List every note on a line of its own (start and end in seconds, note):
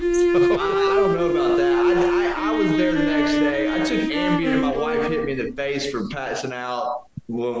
0.00 0.58 F4
0.58 1.17 G4
1.17 2.34 F4
2.36 2.95 D#4
2.95 3.52 D4
3.52 4.11 D#4
4.13 4.41 D4
4.41 4.71 C4
4.73 5.32 A#3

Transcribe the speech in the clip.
I, I don't know about that. I, I, I was there the next day. I took Ambien, and my wife hit me in the face for passing out when,